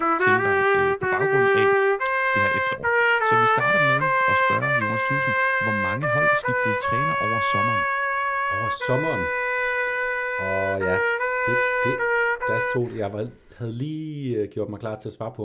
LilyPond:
\new Staff \with { instrumentName = "trumpet" } { \time 4/4 \tempo 4 = 150 e'8 fis'8 g'4. fis'8 g'4~ | g'4 c''2 ais'4 | a'4 d''4 c''4. d''8 | c''2. d''4 |
b'4 cis''2.~ | cis''2 b'2~ | b'2. ais'4 | b'2 ais'4 b'4 | }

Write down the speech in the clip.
til dig øh, på baggrund af, det her efterår. Så vi starter med at spørge Jonas Knudsen, hvor mange hold skiftede træner over sommeren? Over sommeren? Og ja, det, det, der stod, jeg var, havde lige øh, gjort mig klar til at svare på, hvor